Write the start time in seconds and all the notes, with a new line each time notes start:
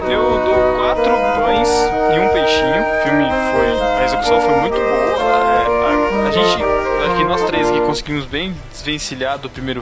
0.00 B2 D#4 F#4 B4
0.47 B3 D#5
0.95 A#3 B4 F5
1.21 G#3
1.42 A#3 D4 A#4
1.65 F#5
1.90 D#3 D#4
2.34 G5
2.83 D#4
3.06 D4
3.28 C4 C5
3.53 A#3
3.77 G#3 F5
4.22 A#3 D4 A#4
4.69 G4 C5 D#5
5.16 A3 F4 F5
5.63 A#3 A#4 D5
5.85 D4
6.09 G3 D#4 D#5
6.31 F3 F4 A4
6.57 D#3 G4 A#4 D5
6.83 C5
7.03 F3 F4
7.32 A4
7.40 D#4
7.50 A#2 D4 F4 A#4